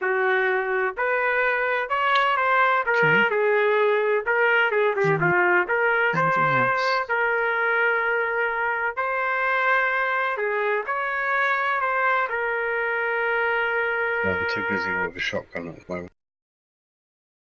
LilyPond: \new Staff \with { instrumentName = "trumpet" } { \time 4/4 \tempo 4 = 127 fis'2 b'2 | cis''4 c''4 ais'4 gis'4~ | gis'4 ais'4 gis'8 g'8 f'4 | ais'4 c''2 ais'4~ |
ais'2. c''4~ | c''2 gis'4 cis''4~ | cis''4 c''4 ais'2~ | ais'1 | }